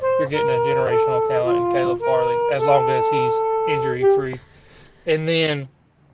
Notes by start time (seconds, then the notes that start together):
0.00 C5
0.32 A#4
0.87 A4
1.42 F4
1.99 A#4
2.56 A4
3.97 G4